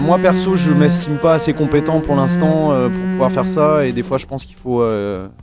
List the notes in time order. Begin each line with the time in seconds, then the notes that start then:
0.00 F#3
0.48 F3
1.01 A#3
1.53 D#3
2.08 F3
2.57 F#3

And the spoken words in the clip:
moi, perso, je m'estime pas assez compétent pour l'instant euh, pour pouvoir faire ça et des fois, je pense qu'il faut. euh,